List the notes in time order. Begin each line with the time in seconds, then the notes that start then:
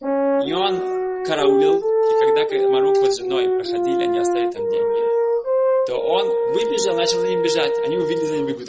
0.01 C#4
0.44 F#4
1.38 G4
1.81 A4
2.48 G4
3.19 F#4
3.63 F4
4.55 A#4
5.44 C5
5.92 A#4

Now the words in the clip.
И он караулил, и когда Маруква с женой проходили, они оставили там деньги, то он выбежал, начал за ним бежать. Они увидели, за ним бегут.